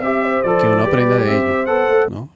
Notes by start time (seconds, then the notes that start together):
0.00 C4 G4 E5
0.22 C5
0.42 F3 A4 D5
0.83 G3 G4 B4
1.26 C4 C5 E5
1.66 B3 A4 F#5
1.88 A3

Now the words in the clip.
que uno aprenda de ello, ¿no?